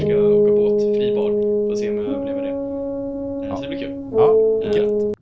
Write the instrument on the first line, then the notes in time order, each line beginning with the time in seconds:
tuba
0.00 G#3
2.06 C#4
4.12 A3
4.64 G#3